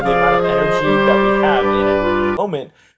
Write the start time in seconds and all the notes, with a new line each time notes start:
0.00 F3 G#4 D5 F5
0.40 C5 D#5
0.82 G3 G4 D5
1.60 G2 B4
2.01 F4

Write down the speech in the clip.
the amount of energy that we have in any moment